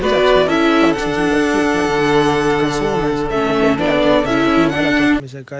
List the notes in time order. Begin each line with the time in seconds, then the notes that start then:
0.00 B3 F#4 B4 D5
0.46 C#4 E4 A4 E5
0.92 D4 F#5
0.98 D4
1.88 D3
3.30 A3 C#4 E5
3.77 B3 D4 D5
4.24 C#4 E4 E5
4.69 D4 F#5
4.75 D4